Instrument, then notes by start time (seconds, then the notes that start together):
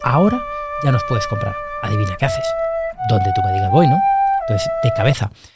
flute
0.00 D5
2.20 E5
2.95 F#5
3.67 G5
4.40 E5